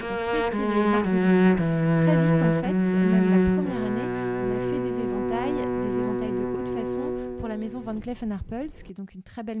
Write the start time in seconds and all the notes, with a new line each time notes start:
0.00 A#3
0.52 G#3
1.04 F#3
1.57 E3
2.64 F#3
3.65 B2